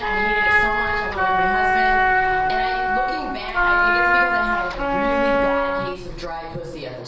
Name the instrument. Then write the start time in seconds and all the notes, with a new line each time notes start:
oboe
0.00 G#4
1.16 F#4
3.53 F4
4.77 C#4